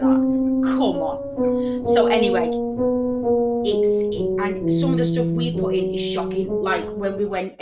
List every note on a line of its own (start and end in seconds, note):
0.00 0.90 C4
0.90 1.36 C#4
1.37 1.83 B3
1.84 2.77 A#3
2.77 3.23 B3
3.23 3.69 A#3
3.69 4.15 G#3
4.17 4.61 F#3
4.61 5.53 E3
5.55 6.47 F#3
6.47 7.38 G#3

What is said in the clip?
that. No. Come on. No. So anyway, it's it, and some of the stuff we put in is shocking. Like when we went